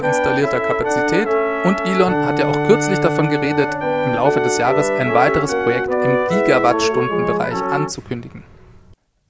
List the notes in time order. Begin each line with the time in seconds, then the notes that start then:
0.00 B3 D4 B4 G5
0.40 C#4 E4 A4 E5
0.83 D4 F#5
1.24 A3 C#4 E5
2.07 D3 D4 F#5
3.42 D4
3.61 C#4
3.79 B3 B4 G5
4.22 A3 F#4 F#5
4.64 G3 B4 E5
5.03 A3 C#4 A4
5.25 G4
5.47 A#3 F#4 F#5
5.86 B3 D5
6.29 G#3 E4 E5
6.69 A3 C#5
6.90 F#4
7.07 F3 G#3 G#4
7.42 B4
7.51 F#3 C#4 F#4 A4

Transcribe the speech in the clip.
installierter Kapazität. Und Elon hat ja auch kürzlich davon geredet, im Laufe des Jahres ein weiteres Projekt im Gigawattstundenbereich anzukündigen.